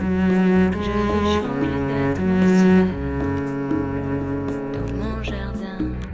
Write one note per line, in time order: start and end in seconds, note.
0.00 0.72 F#3
0.73 1.44 G#3
1.44 2.17 C#3
2.17 2.89 F#3
2.90 5.07 C#3